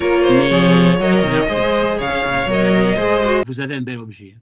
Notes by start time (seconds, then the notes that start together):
0.00 A#3 F4 A#4 C#5
0.22 C5
0.50 F3 G#4 C#5
1.00 F#3 A#4 D#5
1.22 D#3
1.46 G#3 G#4 C5
1.98 C#3 C#5 F5
2.10 C#4
2.24 C#3
2.46 F#3 A#4 D#5
2.96 G#3 G#4 C5
3.25 F#4